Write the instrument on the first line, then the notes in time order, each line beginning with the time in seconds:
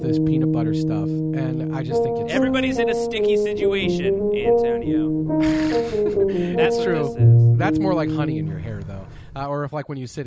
tuba
0.00 D#3
1.90 A#3
2.33 C4
2.75 A#3
3.15 G#3
3.60 G3
3.82 F3
4.02 G3
4.18 G#3
4.44 A#3
4.83 D#3
5.28 D#4
5.71 A#3
5.90 G#3
6.15 G3
6.33 F3
6.53 A#3
7.18 A#2
7.59 D#3